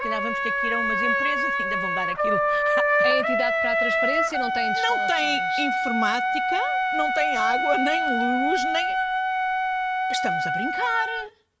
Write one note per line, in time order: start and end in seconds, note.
0.00 2.14 C#5
2.16 3.22 D5
3.22 4.30 E5
4.32 11.26 F#5